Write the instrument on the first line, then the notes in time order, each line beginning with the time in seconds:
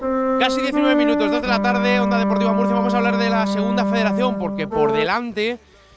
bassoon
0.00 C4
0.71 D4
1.44 G3
4.69 A3